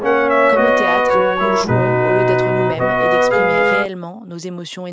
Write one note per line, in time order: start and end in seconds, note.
0.00 0.57 A#3
0.00 0.54 C#4
0.00 0.81 C#5
0.00 0.29 F#5
0.29 0.56 E5
0.54 1.12 B3
0.54 1.37 F#4
0.54 1.09 D#5
0.81 1.36 B4
1.09 1.67 F#3
1.09 1.64 C#5
1.39 1.67 E4
1.39 1.66 A#4
1.66 2.78 B2
1.66 2.78 D#4
1.66 2.76 F#4
1.66 2.77 B4
2.77 3.33 B3
2.77 3.30 F#4
2.77 3.86 B4
2.77 3.30 D#5
3.30 3.86 G#3
3.30 3.85 G#4
3.30 3.85 F5